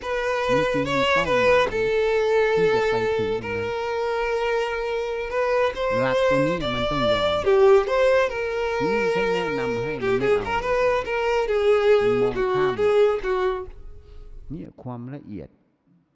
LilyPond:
\new Staff \with { instrumentName = "violin" } { \time 4/4 \tempo 4 = 141 b'2 cis''4 b'4 | a'1 | ais'1~ | ais'8 b'4 c''2 d''8~ |
d''4. g'4 c''4 ais'8~ | ais'2.~ ais'8 g'8 | gis'8 ais'8 b'4 ais'4 gis'4~ | gis'4 fis'4 gis'4 fis'4 | }